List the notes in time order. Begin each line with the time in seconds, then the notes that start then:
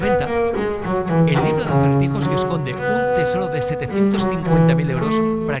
0.00 B3
0.26 A#3
0.56 G#3
0.84 F#3
1.08 E3
1.40 D#3
1.68 C#3
2.22 F#3
2.78 B3
3.90 G3
4.18 F#3
4.45 E3
5.00 A3